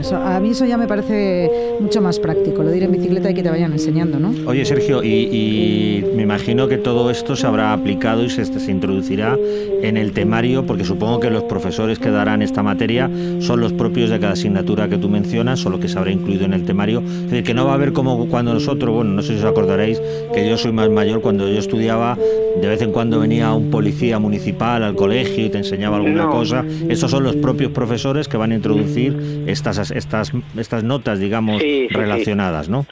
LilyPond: \new Staff \with { instrumentName = "tuba" } { \time 4/4 \tempo 4 = 65 c'4. ais8 gis8 g8 f4 | dis4 gis8 g8 f8 g8 gis8 ais8 | c'2 gis8 g8 f4 | ais4 c'4 f2~ |
f2. e4 | d4 a4 ais8 a8 g4 | a4 d4 fis4 g4 | dis4 e8 d8 cis4 d4 | }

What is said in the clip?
Eso, a mí eso ya me parece mucho más práctico, lo de ir en bicicleta y que te vayan enseñando, ¿no? Oye, Sergio, y, me imagino que todo esto se habrá aplicado y se, se introducirá en el temario, porque supongo que los profesores que darán esta materia son los propios de cada asignatura que tú mencionas, o lo que se habrá incluido en el temario. Es decir, que no va a haber como cuando nosotros, bueno, no sé si os acordaréis que yo soy más mayor, cuando yo estudiaba, de vez en cuando venía un policía municipal al colegio y te enseñaba alguna cosa. Estos son los propios profesores que van a introducir estas, estas, estas notas, digamos, relacionadas, ¿no?